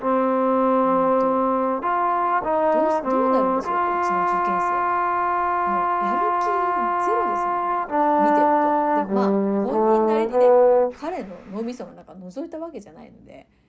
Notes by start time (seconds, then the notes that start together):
0.00 C4
1.82 F4
2.43 D#4
3.02 C4
3.63 F4
7.88 D4
9.07 G3
9.71 A3
10.29 B3